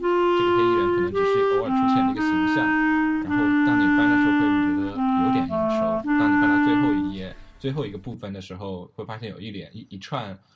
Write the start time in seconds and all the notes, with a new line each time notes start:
0.00 F4
1.11 G4
1.63 C4
2.14 D#4
3.26 D4
4.92 C4
5.47 A3
6.04 D4